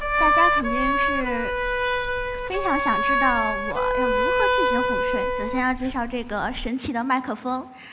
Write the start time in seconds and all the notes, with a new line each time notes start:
0.00 D5
0.63 C#5
1.24 B4
2.52 C#5
3.74 B4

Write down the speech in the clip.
大家肯定是非常想知道我要如何进行哄睡。首先要介绍这个神奇的麦克风，